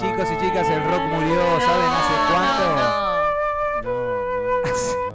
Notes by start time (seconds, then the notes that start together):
0.00 A4
1.28 B4
1.90 C#5
2.55 D5
3.84 B4